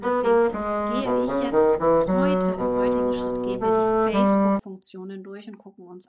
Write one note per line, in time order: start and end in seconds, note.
0.02 0.23 B3
0.23 0.49 A#3
0.53 1.03 G#3
1.03 1.26 B2
1.26 1.51 C#3
1.51 1.77 D#3
1.79 2.04 E3
2.07 2.56 F#3
2.56 3.59 B2
3.60 4.11 A3
4.11 4.59 G3